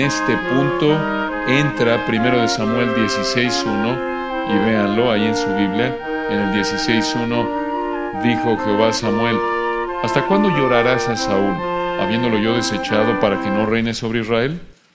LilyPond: <<
  \new Staff \with { instrumentName = "flute" } { \time 4/4 \tempo 4 = 140 c''4 cis''4 dis''4 c''4 | gis''4 f''4 e''2 | f''8 g''8 gis''4 g''4 f''4~ | f''2 g''2~ |
g''4 ais''4. gis''8 g''4 | a''4 ais''2 a''4~ | a''4 g''2 a''4~ | a''4 g''2. | }
  \new Staff \with { instrumentName = "oboe" } { \time 4/4 gis'2 ais'4 gis'4 | c''4 gis'8 ais'8 c''2 | gis'8 ais'8 c''2. | ais'1~ |
ais'1 | c''4 d''2 c''4 | d''2 c''2~ | c''2 d''4 c''4 | }
  \new Staff \with { instrumentName = "clarinet" } { \time 4/4 dis'4 f'4 dis'2~ | dis'4 f'4 g'2 | f'2 e'4 f'4 | d'2 dis'2~ |
dis'4 f'8 dis'8 f'4 dis'4~ | dis'4 f'2.~ | f'2 e'4 f'4~ | f'4 e'4 d'4 e'4 | }
  \new Staff \with { instrumentName = "bassoon" } { \time 4/4 gis4 f4 g4 gis4~ | gis4 cis'4 c'2 | cis'4 c'4. ais8 gis4 | ais2 dis2 |
dis'4 d'2 dis'4 | c'4 ais2 f'8 e'8 | d'8 c'8 ais4 c'4 f4~ | f4 c'4 b4 c'4 | }
>>